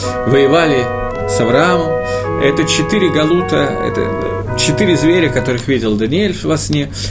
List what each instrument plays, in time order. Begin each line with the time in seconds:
0.00 tuba B3, trombone F#4, horn B4, trumpet D#5
0.57 tuba A#3
1.10 tuba G#3, trombone B3, trumpet E5
1.67 tuba F#3, trumpet D#5
2.22 tuba E3, trombone G#4, trumpet C#5
3.36 tuba F#3, trombone F#4, horn A#4
3.90 trombone E4
4.45 tuba B2, trombone D#4, horn F#4, trumpet B4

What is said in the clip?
воевали с Авраамом. Это четыре галута, это четыре зверя, которых видел Даниэль во сне.